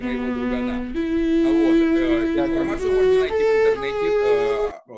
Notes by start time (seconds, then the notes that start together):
0.00 B3
0.94 E4
2.79 F#4
3.29 A4
3.75 G#4